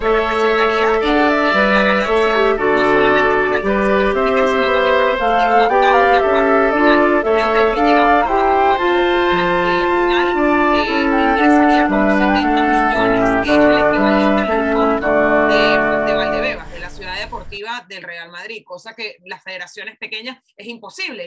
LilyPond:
<<
  \new Staff \with { instrumentName = "flute" } { \time 4/4 \tempo 4 = 116 e''2 fis''8 e''4.~ | e''4 d''2. | e''2 f''4 g''8 f''8 | e''4 d''4 e''4 f''4 |
g''4 a''2.~ | a''4. g''8 fis''4 e''8 fis''16 g''16 | fis''4 e''4 d''4 e''4~ | e''4 d''2. | }
  \new Staff \with { instrumentName = "oboe" } { \time 4/4 cis''2 d''2 | cis''4 a'2 b'4 | c''2. d''4 | a'2 cis''4 d''4 |
c''1 | d''4 a'2 b'4 | a'4. g'8 fis'4 b'4 | a'8 e'8 fis'2. | }
  \new Staff \with { instrumentName = "clarinet" } { \time 4/4 a'2. b'4 | a'8 g'8 fis'2 g'4~ | g'2 a'4 g'4~ | g'4 f'4 a'2 |
g'4 f'2.~ | f'4 e'4 d'2~ | d'4 cis'4 d'2 | cis'4 a2. | }
  \new Staff \with { instrumentName = "bassoon" } { \time 4/4 a2 d'4 g4 | a4 d2 g4 | c'4 b4 a4 b4 | cis'4 d'4 a4 d'4 |
e'4 f'4 f4 f'4 | d'4 cis'4 d'4 g4 | a4 a,4 d4 g4 | a4 d2. | }
>>